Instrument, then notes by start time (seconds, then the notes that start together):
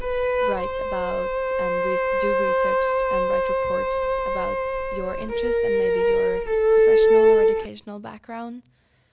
viola
0.00 B4
0.57 C5
5.28 A#4
6.46 A4